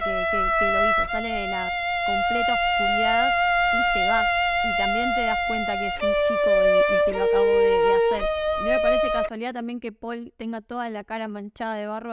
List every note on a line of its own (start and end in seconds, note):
0.00 1.07 E5
1.07 5.98 F5
6.00 7.09 D5
7.13 8.18 A#4
8.18 9.27 D#5